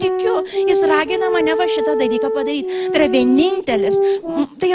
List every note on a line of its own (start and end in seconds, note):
0.00 0.49 F#4
0.52 1.05 G4
1.05 2.58 A4
2.58 3.63 F#4
3.68 4.21 G4
4.23 4.45 E4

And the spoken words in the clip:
tikiu, jis ragina mane va šitą dalyką padaryti. Tai yra vienintelis, tai